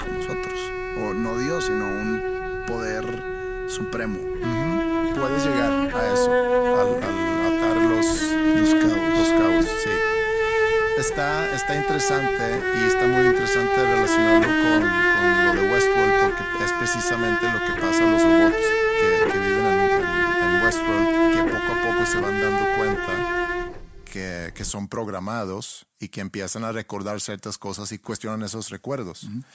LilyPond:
\new Staff \with { instrumentName = "cello" } { \time 4/4 \tempo 4 = 81 fis'1~ | fis'2 e'4 cis'4 | b4. e'4. dis'4 | e'4 a'2 g'4~ |
g'4 fis'4 g'4 e'8 dis'8 | f'4 g'4 f'2 | e'4 a'4 g'4 f'4 | e'4 f'4 g'4 f'4 | }